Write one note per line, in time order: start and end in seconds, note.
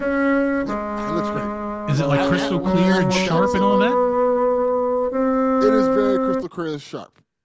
0.00 0.65 C#4
0.67 1.96 G#3
1.96 2.62 C#3
2.64 3.30 F#3
3.30 5.11 B3
5.11 6.43 C4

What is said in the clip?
Yeah, it looks great. Is it like I- that- crystal well, clear and sharp and all that? It is very crystal clear and sharp.